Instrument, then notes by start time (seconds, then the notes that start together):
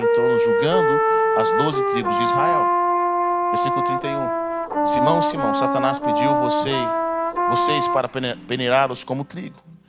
trombone
0.00 A#4
0.70 A4
1.72 G4
2.04 F4
4.02 E4
4.73 D4
5.34 C#4
6.00 D4
6.69 E4
7.35 F4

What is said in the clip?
em tronos julgando as doze tribos de Israel. Versículo 31. Simão, Simão, Satanás pediu você, vocês para peneirá-los como trigo.